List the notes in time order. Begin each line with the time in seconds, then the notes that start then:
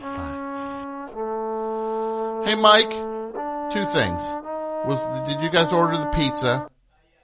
0.00 C#4
1.12 A3
3.35 D4
4.43 D#4
5.56 D4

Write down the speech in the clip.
Bye. Hey, Mike. Two things. Was did you guys order the pizza?